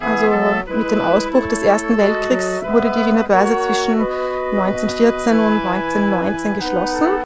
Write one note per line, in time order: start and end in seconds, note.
0.00 0.33 E3
0.00 0.65 B3
0.00 0.30 G#4
0.00 0.65 E5
0.30 0.66 F#3
0.30 0.63 A4
0.66 1.30 G#3
0.66 1.97 E4
0.66 1.32 B4
1.30 1.96 A3
1.30 2.62 A4
1.30 1.98 C#5
1.97 2.29 G#3
1.97 2.63 F#4
1.97 2.59 D#5
2.29 2.62 F#3
2.59 3.30 G#3
2.59 3.30 B3
2.59 3.28 B4
2.59 3.25 E5
3.30 3.96 A#3
3.30 5.27 F#4
3.30 3.96 C#5
3.30 3.96 F#5
3.96 4.62 B3
3.96 6.92 B4
3.96 5.27 D#5
4.62 5.27 B2
5.27 6.61 E3
5.27 6.56 E4
5.27 6.59 G#5
6.56 7.24 B3
6.56 7.22 D#4
6.56 7.24 F#5
6.92 7.24 A4